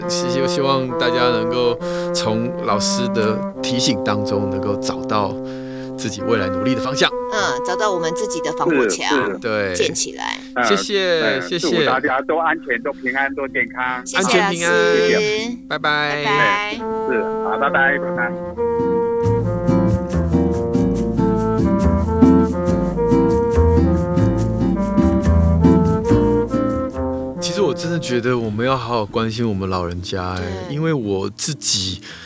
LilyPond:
\new Staff \with { instrumentName = "bassoon" } { \time 4/4 \tempo 4 = 68 f4 e4 f4 g4 | c2. c'4 | b2 c'2~ | c'1~ |
c'2. a4 | f4 ais4 f4 ais,4 | a8 g8 a8 f8 ais4 f4 | g4 a8 ais8 c'8 c8 f4 | }